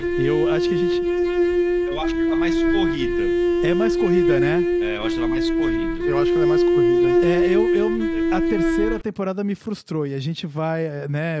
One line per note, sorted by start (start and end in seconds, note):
0.00 2.00 F4
2.00 2.98 E4
2.98 4.98 F4
5.02 5.99 E4
5.99 7.99 F4
7.99 8.99 E4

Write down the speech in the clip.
Eu acho que a gente. Eu acho ela mais corrida. É mais corrida, né? É, eu acho ela mais corrida. Eu acho que ela é mais corrida. É, eu, eu, a terceira temporada me frustrou e a gente vai, é, né?